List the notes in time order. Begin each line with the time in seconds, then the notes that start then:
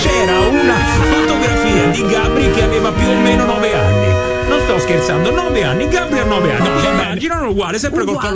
0.00 A#3 F#4 C#5 A#5
0.28 C4 D#5
0.51 D4 F4 A#4 G#5
0.74 A#3 D4
0.97 D#4 F#5
1.24 G#3 F5
1.46 A#3 D4
1.70 G#4
1.95 D#3 A#3 G4 D#5
2.92 G3 D#4 A#4
3.42 G#3 G#4 B4
3.65 A#3
3.89 B3 F#4
6.07 G#3 G#4 C5
6.56 C#4 C#5 E5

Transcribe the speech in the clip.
c'era una fotografia di Gabri che aveva più o meno nove anni. Non sto scherzando, nove anni. Gabri ha nove anni. No, Ti vabbè. immaginano uguale, sempre col Uguale.